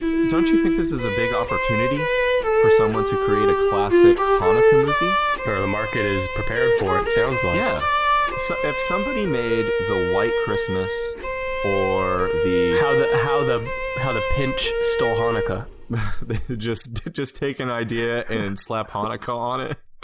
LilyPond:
\new Staff \with { instrumentName = "viola" } { \time 4/4 \tempo 4 = 123 e'2 b'4 c''4 | b'4 a'4 g'2 | f'8 g'8 a'4 d''4 c''4~ | c''4. ais'8 gis'8 ais'8 c''4 |
d''4 c''2 ais'4~ | ais'2. c''4~ | c''4 ais'2. | c''2 ais'2 | }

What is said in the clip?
Don't you think this is a big opportunity for someone to create a classic Hanukkah movie? Or the market is prepared for it, sounds like. Yeah. So if somebody made the White Christmas or the How the how the how the pinch stole Hanukkah. just just take an idea and slap Hanukkah on it.